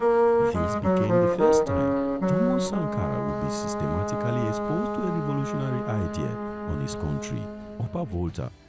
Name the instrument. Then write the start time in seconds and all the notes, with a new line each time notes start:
bassoon
0.00 A#3
0.53 G#3
0.83 F#3
1.07 F3
1.38 D#3
1.64 C#3
2.20 F#3
2.70 G#3